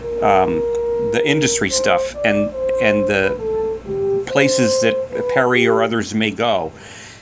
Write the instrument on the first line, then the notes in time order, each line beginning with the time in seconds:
horn
0.00 A#4
1.69 C5
2.14 D5
2.52 C5
3.20 B4
3.38 A4
3.85 G4
4.26 C5
5.09 B4
5.51 G4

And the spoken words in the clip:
um, the industry stuff and and the places that Perry or others may go